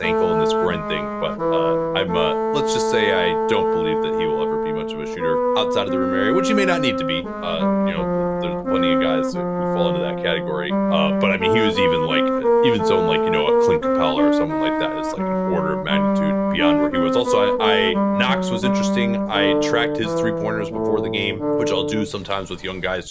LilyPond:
\new Staff \with { instrumentName = "bassoon" } { \time 4/4 \tempo 4 = 87 a4 gis4 e4 a4~ | a2.~ a8 b8~ | b8 c'2 gis8 g8 f8~ | f8 c'4 f2 g8~ |
g8 a8 b8 c'8 ais8 a4 ais8 | c'8 d'8 dis'4 fis4 g4 | d'8 c'8 b8 a8 g8 fis8 g4 | d4 e4 a,4 d4 | }